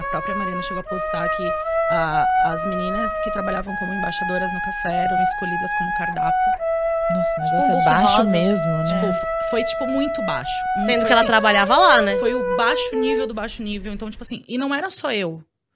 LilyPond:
\new Staff \with { instrumentName = "flute" } { \time 4/4 \tempo 4 = 144 cis''2 dis''2 | e''4 fis''4 dis''2~ | dis''8. gis''2. fis''16~ | fis''8. gis''2 fis''4 e''16~ |
e''4.~ e''16 fis''2 e''16~ | e''1~ | e''4 fis''4 e''4 cis''4 | d''4 b'2 a'4 | }